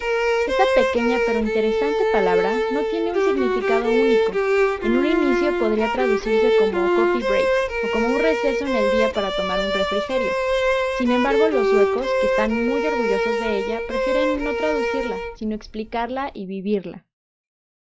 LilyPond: \new Staff \with { instrumentName = "violin" } { \time 4/4 \tempo 4 = 125 ais'4 c''4 ais'4 a'4~ | a'2~ a'8 g'8 fis'8 g'8 | a'4 g'4 f'2 | ais'8 g'8 a'4 f'4 c''4 |
ais'2 c''4 d''4~ | d''4 c''2 b'8 a'8 | g'4 c''4 ais'2~ | ais'4 c''4 ais'2 | }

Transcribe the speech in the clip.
esta pequeña pero interesante palabra no tiene un significado único. En un inicio podría traducirse como coffee break o como un receso en el día para tomar un refrigerio. Sin embargo, los suecos, que están muy orgullosos de ella, prefieren no traducirla, sino explicarla y vivirla.